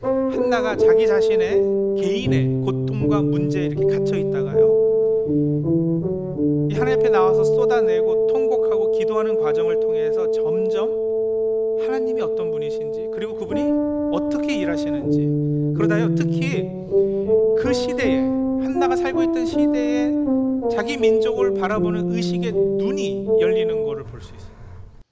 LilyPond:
\new Staff \with { instrumentName = "tuba" } { \time 4/4 \tempo 4 = 80 c'8 b8 a4 g4 c4 | d4 g4 a4 d8 e8 | fis8 d8 a2.~ | a1~ |
a2 d'2 | d4 e4 fis8 g8 a8 b8 | c'4 f'8 e'8 d'4 c'8 ais8 | a8 g8 f4 g4 a4 | }